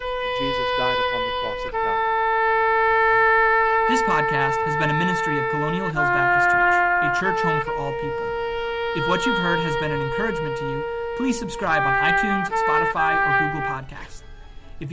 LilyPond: \new Staff \with { instrumentName = "oboe" } { \time 4/4 \tempo 4 = 139 b'1 | a'1~ | a'1~ | a'4.~ a'16 f'2~ f'16~ |
f'8. a'4 ais'2~ ais'16~ | ais'1~ | ais'2. g'4~ | g'4 a'4 g'2 | }